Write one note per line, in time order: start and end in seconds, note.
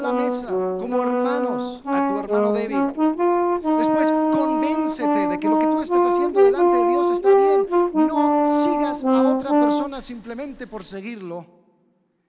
0.00 0.44 B3
0.44 0.88 F#3
0.88 1.78 B3
1.82 2.24 C#4
2.24 2.68 G#3
2.68 2.91 C#4
2.95 3.14 D#4
3.14 3.59 F4
3.60 4.95 D#4
4.97 5.40 D4
5.40 5.85 D#4
5.86 6.31 F4
6.33 6.53 G4
6.53 7.20 F4
7.20 7.65 G4
7.67 7.89 F4
7.91 8.11 D#4
8.11 9.00 D4
9.00 9.45 C4
9.45 9.90 D4